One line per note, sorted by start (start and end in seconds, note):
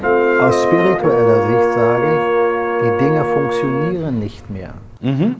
0.00 0.99 A3
0.00 0.98 C4
0.00 3.95 F4
0.00 0.50 F5
0.50 0.99 D#5
0.99 3.94 A#3
0.99 3.97 C#5